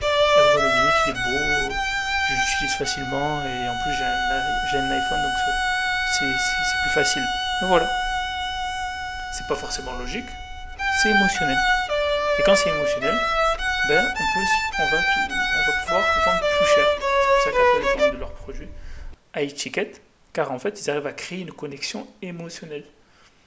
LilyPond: \new Staff \with { instrumentName = "violin" } { \time 4/4 \tempo 4 = 106 d''4 e''4 fis''4 g''4~ | g''4 fis''2.~ | fis''1~ | fis''1~ |
fis''2. g''4 | fis''4 d''2 e''4 | fis''4 a''4 g''4 fis''4 | e''4 d''4 cis''4 b'8 cis''16 d''16 | }